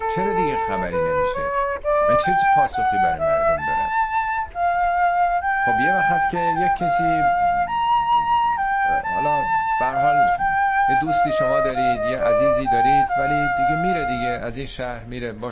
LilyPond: \new Staff \with { instrumentName = "flute" } { \time 4/4 \tempo 4 = 133 a'2 b'4 cis''4 | d''4 g''4 fis''4 e''4 | a''2 f''2 | g''2 a''8 g''8 f''4~ |
f''4 ais''2 g''4 | a''2 f''4 g''4~ | g''8 f''8 dis''4 f''8 dis''8 d''4 | g''4 f''2. | }